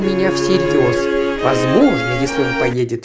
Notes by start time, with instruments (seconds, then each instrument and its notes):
0.00 cello C#3, viola F4, violin G#4 C#5
0.95 cello C#4
1.35 cello C4, viola D#4, violin D#5
1.81 viola C#4, cello C#4, violin F5
2.26 cello A#3, violin A#4 G5